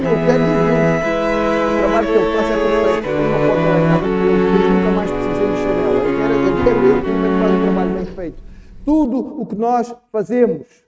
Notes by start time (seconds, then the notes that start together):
0.00 E3 B3 G#4 E5
1.01 G#3 E4 B4
2.01 A3 A4 C#5
2.53 G#4
3.02 D3 D4 F#4 B4
3.54 E3
4.02 F#3 C#4 A4
5.03 B2 D4 G#4
6.02 C#3 C#4 F4
6.55 B3
7.01 F#3 A3 C#4 F#4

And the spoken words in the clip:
Não, eu quero Jesus. O trabalho que ele faz é perfeito. Eu tenho uma porta lá em casa que foi ele que fez, nunca mais precisei mexer nela. Eu quero, eu quero ele, porque ele é que faz o trabalho bem feito. Tudo o que nós fazemos,